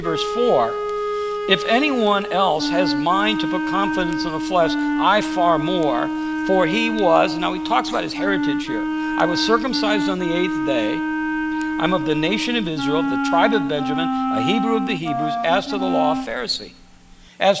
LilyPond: \new Staff \with { instrumentName = "clarinet" } { \time 4/4 \tempo 4 = 118 gis'1~ | gis'4 d'4 dis'2~ | dis'4 d'4 dis'2~ | dis'1 |
d'4 dis'2 d'4 | dis'1~ | dis'4 cis'2 c'4~ | c'4. ais4 c'16 cis'16 c'4 | }